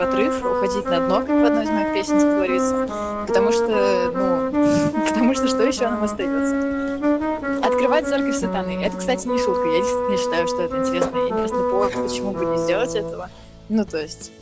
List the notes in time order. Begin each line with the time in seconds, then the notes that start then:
0.00 C4
0.41 B3
0.84 C4
1.26 D4
1.63 D#4
2.07 D4
2.46 C4
2.87 G#3
3.27 A#3
3.70 B3
4.13 C4
4.51 D4
4.92 D#4
5.33 C4
5.76 G#3
6.17 C#4
7.00 D4
7.19 D#4
7.41 C#4
7.60 B3
8.00 C#4
8.40 F#3
9.25 B3
10.69 C4
11.12 B3
11.28 A3
11.49 B3
11.91 B2
12.33 E3